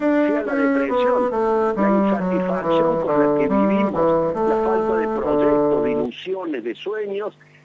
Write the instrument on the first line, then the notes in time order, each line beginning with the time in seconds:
bassoon
0.00 D4
0.45 C#4
0.88 B3
1.30 A3
1.75 G3
2.18 F#3
2.61 E3
3.05 D3
3.48 G3
3.93 E3
4.33 A3
5.23 D3